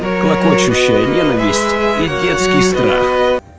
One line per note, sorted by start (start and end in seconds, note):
0.00 0.67 F#3
0.00 1.36 F#4
0.00 0.68 A#4
0.00 0.71 C#5
0.67 1.01 B3
0.67 2.07 B4
0.67 1.38 D#5
1.04 1.36 A#3
1.36 2.04 G#3
1.36 2.05 G#4
1.36 2.04 E5
2.04 2.38 A#3
2.04 3.39 F#4
2.04 2.73 C#5
2.04 2.72 F#5
2.39 2.72 F#3
2.73 3.39 B3
2.73 3.39 B4
2.73 3.39 D#5